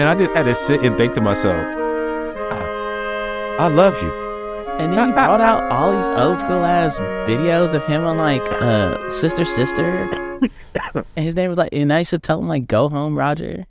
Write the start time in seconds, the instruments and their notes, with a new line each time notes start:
0.00 bassoon D#4, clarinet G4, oboe A#4, flute D#5
0.60 bassoon C#4, clarinet F4
1.13 bassoon C4, clarinet D#4, oboe G#4
1.75 bassoon A#3, oboe A#4
2.33 bassoon G#3, clarinet G#4, oboe C5
4.64 bassoon C#4, oboe C#5, flute F5
5.21 bassoon C4
5.77 bassoon A#3, clarinet C#4, flute F#5
6.35 bassoon G#3, flute F5
6.92 bassoon F#3, clarinet A#4, flute D#5
7.53 bassoon D#3
8.09 bassoon G#3, clarinet G#4, oboe C5
8.98 clarinet F#4
9.24 bassoon C#3, clarinet F4, oboe G#4, flute C#5